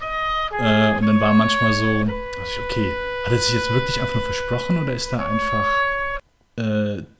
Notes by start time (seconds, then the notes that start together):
0.00 D#5
0.51 G#4
1.01 C#5
2.07 B4
5.18 C#5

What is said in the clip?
Äh, und dann war manchmal so, dachte ich, okay, hat er sich jetzt wirklich einfach nur versprochen oder ist da einfach äh,